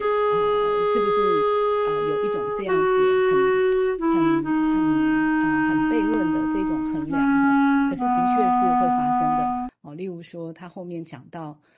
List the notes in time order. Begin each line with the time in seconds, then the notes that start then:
0.00 G#4
2.65 F#4
3.97 E4
4.41 D#4
7.07 C#4
7.95 B3